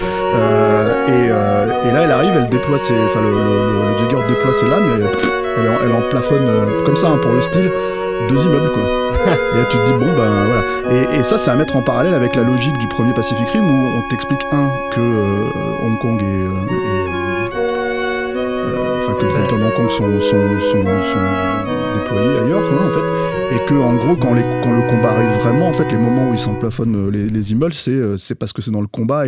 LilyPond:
<<
  \new Staff \with { instrumentName = "violin" } { \time 4/4 \tempo 4 = 72 cis''2 dis''4 cis''4 | dis''4 e''4 fis''8 e''8 dis''4 | cis''2 dis''4 f''4 | fis''4 gis''2.~ |
gis''1 | ais''8 gis''8 fis''4 dis''4 cis''4 | b'4 e''4 dis''4 cis''4~ | cis''4 b'2. | }
  \new Staff \with { instrumentName = "flute" } { \time 4/4 ais'8 gis'8 fis'2 ais'4 | b'2 cis''4. b'8~ | b'4 ais'4 b'2 | cis''4 dis''4 cis''2~ |
cis''1~ | cis''2~ cis''8 b'4 ais'8 | b'4 cis''4. b'4. | ais'4 fis'2. | }
  \new Staff \with { instrumentName = "clarinet" } { \time 4/4 fis'4 cis'8 ais8 b4 fis'4~ | fis'4 gis'4 fis'4. gis'16 a'16 | gis'4 fis'2 gis'4 | fis'2 f'2~ |
f'1 | fis'8 f'8 fis'2~ fis'8. e'16 | dis'4 cis'4 dis'8 fis'8 gis'4 | fis'8 e'8 dis'2. | }
  \new Staff \with { instrumentName = "tuba" } { \time 4/4 fis8 gis8 ais8 fis8 b8 ais8 fis4 | b8 ais8 gis4 ais4 b4 | e4 fis4 b4 ais8 gis8 | ais4 b4 cis'2~ |
cis'1 | fis4 ais4 b4 fis4 | gis4 ais4 b4 e4 | fis4 b,2. | }
>>